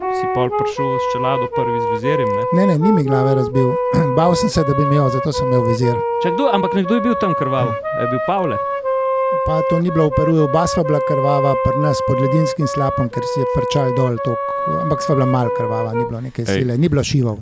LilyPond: \new Staff \with { instrumentName = "saxophone" } { \time 4/4 \tempo 4 = 119 fis'4 gis'8 b'4. ais'4 | b'4. a'8 gis'4 b'4~ | b'4 cis''4. b'4 ais'8~ | ais'4. cis''2 dis''8~ |
dis''8 cis''4 c''2 cis''8 | c''8 cis''4 c''2~ c''8~ | c''4 cis''4 b'2 | cis''2~ cis''8 b'4 ais'8 | }